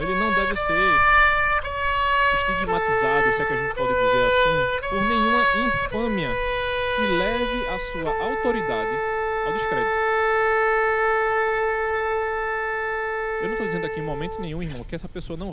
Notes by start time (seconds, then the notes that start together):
0.00 C#5
0.55 D5
1.63 C#5
2.66 A4
3.76 B4
4.81 C#5
5.91 B4
8.06 A4